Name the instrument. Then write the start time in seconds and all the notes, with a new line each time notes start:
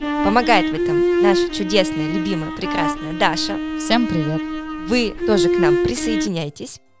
viola
0.00 D4
0.37 D#4
0.75 F4
1.49 D#4
2.63 D4
2.96 D#4
5.19 F4
5.96 D#4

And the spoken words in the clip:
Помогает в этом наша чудесная, любимая, прекрасная Даша. Всем привет! Вы тоже к нам присоединяйтесь,